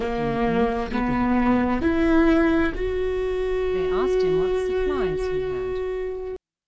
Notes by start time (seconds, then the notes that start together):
0.00 A#3
0.92 B3
1.81 E4
2.74 F#4